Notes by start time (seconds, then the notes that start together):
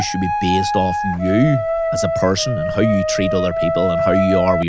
0.00 G#5
1.18 E5
2.34 D#5
3.49 E5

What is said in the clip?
should be based off you as a person and how you treat other people and how you are with